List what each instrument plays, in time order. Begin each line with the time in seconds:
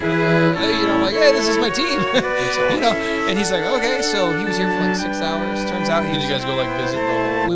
0.00 cello E3 E4, violin G#4, trumpet B4
0.54 cello A2 C#4, violin E4, trumpet A4
1.10 cello A3 E4, violin A4, trumpet C#5
1.66 cello A#3 F#4, violin C#5
2.22 cello B3, violin B4, trumpet D5
2.77 cello C#4 E4, violin A4, trumpet E5
3.34 cello D4, trumpet F#5
4.45 cello F#3, trumpet A5
4.98 cello G3, violin B4, trumpet G5
6.38 cello C4 E4, violin C5
6.66 cello B3
6.94 cello A3, trumpet A5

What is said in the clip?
uh, "You know," I'm like, "Hey, this is my team." That's awesome. You know, and he's like, "Okay." So he was here for like six hours. Turns out he Did was you guys go like visit the whole? we